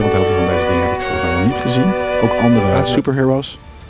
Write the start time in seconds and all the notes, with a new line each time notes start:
0.00 D4 F#4 A4 D5
0.26 C#4
0.48 B3 B4
0.98 A#3 C#5 F#5
1.49 B3 B4 D5
2.50 G4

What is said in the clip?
Want heel veel van deze dingen heb ik volgens mij nog niet gezien. Ook andere superheroes.